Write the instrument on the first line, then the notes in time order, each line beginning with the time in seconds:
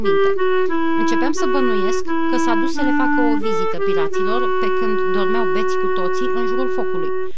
clarinet
0.02 G4
0.36 F#4
0.68 E4
1.34 F#4
2.05 E4
2.73 D4
3.40 A4
3.77 G4
4.10 F#4